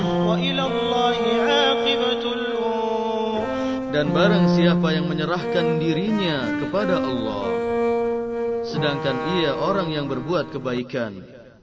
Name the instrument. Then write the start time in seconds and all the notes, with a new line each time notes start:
double bass
0.00 F3
0.65 A#3
3.40 C4
4.05 F3
5.40 A#3
6.07 D#4
6.40 D4
6.74 C4
7.41 A#3
8.76 D#3